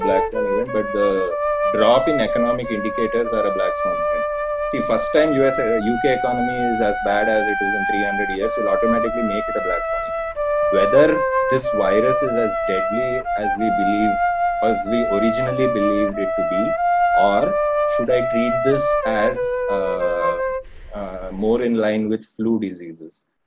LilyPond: \new Staff \with { instrumentName = "flute" } { \time 4/4 \tempo 4 = 93 a'8 b'8 cis''4 d''4 e''8 d''8 | cis''4 d''2. | e''4 fis''2 g''4~ | g''4 d''4 e''2 |
d''4 c''4 d''4 e''4~ | e''8 f''16 g''16 f''2 e''4 | d''4 e''4 f''4 d''4 | e''4 d''8 c''8 b'4 c''4 | }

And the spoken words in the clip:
black swan event, but the drop in economic indicators are a black swan event. See, first time US uh, UK economy is as bad as it is in 300 years will automatically make it a black swan event. Whether this virus is as deadly as we believe, as we originally believed it to be, or should I treat this as uh, uh, more in line with flu diseases?